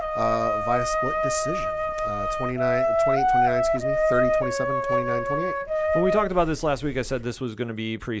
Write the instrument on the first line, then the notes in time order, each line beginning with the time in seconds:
flute
0.00 D#5
2.56 E5
3.16 F#5
3.47 E5
3.80 D#5
4.41 C#5
5.66 D#5